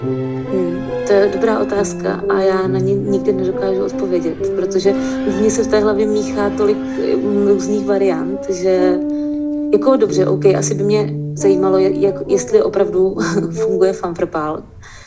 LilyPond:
\new Staff \with { instrumentName = "tuba" } { \time 4/4 \tempo 4 = 137 c4 c'4 b4 c'4 | f4 g4 c4 c'4 | b4 c'4 g4 c'4~ | c'1~ |
c'2. cis'4 | d'2. d4~ | d2 d'4. cis'8 | b8 a8 gis8 fis8 e4 a4 | }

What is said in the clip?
Hmm, to je dobrá otázka a já na ně nikdy nedokážu odpovědět, protože mně se v té hlavě míchá tolik mm, různých variant, že jako dobře, OK, asi by mě zajímalo, jak, jestli opravdu funguje fanfrpál.